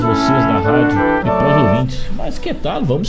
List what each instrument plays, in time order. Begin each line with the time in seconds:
0.00 bassoon A2, clarinet C#4, oboe E4, flute A4
0.62 bassoon D3, clarinet D4, oboe F#4
0.94 bassoon E3, oboe G4
1.20 bassoon F#3, clarinet A3, oboe A4, flute D5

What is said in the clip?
vocês da rádio e para os ouvintes. Mas que tal? Vamos